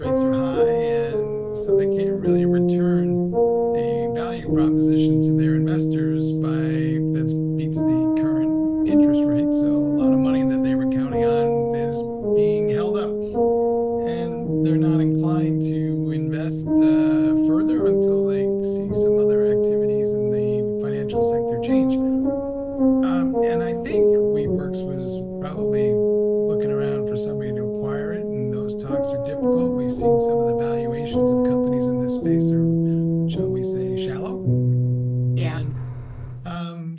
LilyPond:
\new Staff \with { instrumentName = "tuba" } { \time 4/4 \tempo 4 = 54 c'8 ais8 gis8 g8 f4 ais4 | dis2. dis'4 | d'4 c'4 ais4 gis4 | ais4 dis2 dis'4 |
g4 gis2 ais8 c'8 | cis'8 c'8 ais8 gis8 fis4 gis4~ | gis2 cis'8 b8 ais4 | b4 e4 fis4 b,4 | }